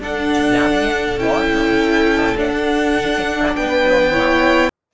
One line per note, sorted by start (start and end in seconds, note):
0.00 1.16 D4
0.00 1.19 D4
0.00 3.55 A4
0.00 1.19 F#5
1.16 2.34 C#4
1.16 2.37 E4
1.16 2.36 G5
2.37 3.54 D4
2.37 4.12 D4
2.37 3.55 F#5
3.55 4.69 B3
3.55 4.11 B4
3.55 4.69 G5
4.11 4.69 E4
4.11 4.69 C#5